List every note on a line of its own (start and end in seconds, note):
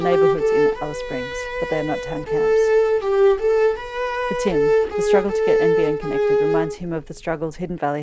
0.00 0.38 G4
0.39 0.75 A4
0.75 2.25 B4
2.26 3.01 A4
3.01 3.38 G4
3.39 3.76 A4
3.76 4.51 B4
4.51 4.88 A4
4.90 5.27 G#4
5.28 6.01 A4
6.01 6.76 G#4